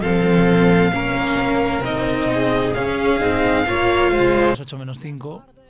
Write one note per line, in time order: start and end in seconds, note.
0.00 0.91 F3
0.00 0.92 C4
0.00 0.91 A4
0.00 1.83 F5
0.92 1.80 A#3
0.92 1.83 C#4
0.92 2.30 A#4
1.80 2.71 C4
1.80 2.74 D#4
1.80 2.73 D#5
2.33 3.67 G#4
2.73 3.20 C#4
2.73 3.19 C#4
2.73 4.55 F5
3.19 3.65 C4
3.19 3.65 D#4
3.66 4.11 A#3
3.66 4.55 F4
3.66 4.11 C#5
4.11 4.55 G#3
4.11 4.55 C5